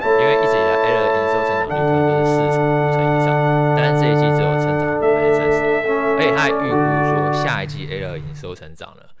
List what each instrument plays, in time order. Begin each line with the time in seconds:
0.00 tuba A3, trombone E4, horn C#5, trumpet A5
1.67 tuba D3, trombone D4, horn A4, trumpet F#5
5.00 tuba A3, trumpet E5
5.84 trombone C#4
6.48 trumpet D5
6.67 tuba D3, trombone F#4